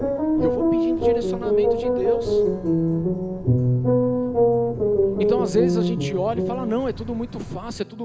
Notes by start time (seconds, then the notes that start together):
0.00 C#4
0.18 D#4
0.39 B3
0.58 E4
1.01 A#3
1.22 F#3
1.44 G#3
1.63 A#3
1.82 B3
2.04 A#3
2.25 G#3
2.44 F#3
2.63 E3
3.03 F#3
3.46 B2
3.84 B3
4.34 A#3
4.78 G#3
4.95 G3
5.16 G#3
5.36 F#3
5.56 F3
5.96 C#3
6.35 F#3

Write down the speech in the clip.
E eu vou pedindo direcionamento de Deus. Então, às vezes, a gente olha e fala: não, é tudo muito fácil, é tudo